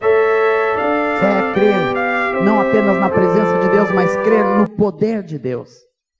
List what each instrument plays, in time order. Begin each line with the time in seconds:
0.01 tuba A3, trombone A4, horn C#5, trumpet E5
0.75 tuba D4, horn D5, trumpet F5
1.18 tuba C4
1.54 tuba B3, trombone G4, trumpet G5
1.94 trumpet F5
2.32 tuba C4, horn C5, trumpet E5
3.10 tuba F3, trombone A4, trumpet D5
3.87 tuba G3, trombone G4, horn B4
4.28 trombone F4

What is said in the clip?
Fé é crer não apenas na presença de Deus, mas crer no poder de Deus.